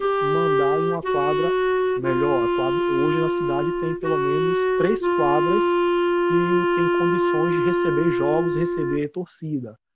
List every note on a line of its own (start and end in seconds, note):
0.00 0.99 G4
1.02 2.00 F#4
2.00 4.00 F4
4.01 4.99 F#4
4.99 8.99 F4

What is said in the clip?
mandar em uma quadra melhor. A quadra, hoje na cidade tem pelo menos três quadras que tem condições de receber jogos, receber torcida.